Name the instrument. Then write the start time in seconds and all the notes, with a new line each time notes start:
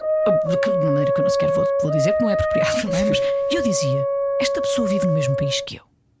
horn
0.00 D#5
0.45 C#5
1.87 D#5
2.84 C#5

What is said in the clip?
de que- de uma maneira que eu não sequer vou, vou dizer que não é apropriado, não é? Mas eu dizia: esta pessoa vive no mesmo país que eu.